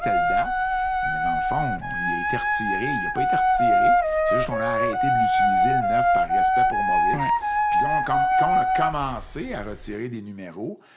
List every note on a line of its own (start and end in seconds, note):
0.00 0.43 F5
0.43 1.78 F#5
1.80 3.14 G#5
3.14 3.57 F#5
3.57 4.01 F5
4.01 4.46 D#5
4.49 4.92 C#5
4.92 5.81 F#5
5.81 6.26 F5
6.27 6.71 F#5
6.71 7.16 G#5
7.17 7.40 A#5
7.40 8.06 G#5
8.06 8.95 F#5